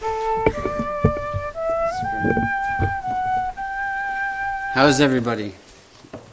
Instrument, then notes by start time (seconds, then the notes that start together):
flute
0.01 A4
0.52 D5
1.54 E5
1.91 F#5
2.03 G5
3.01 F#5
3.55 G5